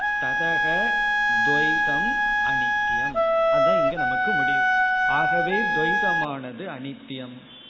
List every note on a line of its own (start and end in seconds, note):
0.00 3.12 G#5
3.14 3.92 E5
3.95 5.49 F#5
5.49 6.25 G#5